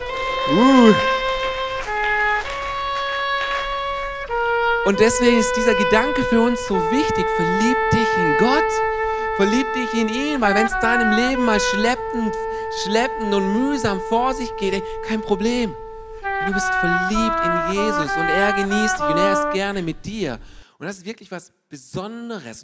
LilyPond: \new Staff \with { instrumentName = "oboe" } { \time 4/4 \tempo 4 = 98 c''2. gis'4 | cis''2. ais'4 | b'2. a'4~ | a'1~ |
a'4 g'8 fis'4 b'4 a'8~ | a'1~ | a'2~ a'8 g'8 fis'4 | e'4 d'8 g'4 fis'8 d'4 | }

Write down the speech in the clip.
Uh. Und deswegen ist dieser Gedanke für uns so wichtig. Verlieb dich in Gott. Verlieb dich in ihn, weil wenn es dann im Leben mal schleppend, schleppend und mühsam vor sich geht, kein Problem. Denn du bist verliebt in Jesus und er genießt dich und er ist gerne mit dir. Und das ist wirklich was Besonderes.